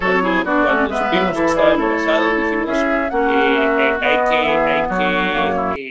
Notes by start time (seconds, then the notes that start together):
0.00 F#3 F#4 A4 C#5
0.22 E4 G#4
0.44 B3 D4 F#4 D5
0.67 A3 C#4
0.88 G#3 B3 B4 E5
1.12 F#3
1.33 E3 E4 A4
1.55 G#4 D5
1.76 A3 A4 C#5
2.66 C#4 G#4 E5
3.09 A#3 C#4 F#4 F#5
3.54 E5
3.98 B3 D#5
4.42 E3 G#4 E5
4.88 F#3 F#4 C#5
5.31 F#2 A#3
5.56 E4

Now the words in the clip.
cuando, cuando supimos que estaba embarazado, dijimos, hay que, hay que